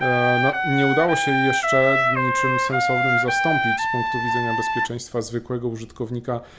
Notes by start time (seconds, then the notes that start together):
0.00 G5
0.53 F#5
1.08 G5
1.62 E5
2.15 C5
2.71 F5
3.27 G5
3.78 A5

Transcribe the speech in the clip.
no, nie udało się jeszcze niczym sensownym zastąpić z punktu widzenia bezpieczeństwa zwykłego użytkownika.